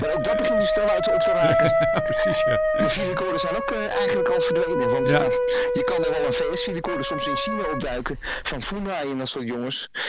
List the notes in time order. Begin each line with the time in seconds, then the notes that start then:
0.00 D#5
0.98 E5
1.95 D#5
2.96 C#5
3.91 B4
6.84 C#5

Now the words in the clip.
Maar ook dat begint nu snel uit op te raken. Ja, precies, ja. De videorecorder zijn ook uh, eigenlijk al verdwenen. Want ja. ja je kan er wel een VS-videorecorder soms in China opduiken. Van Funai en dat soort jongens.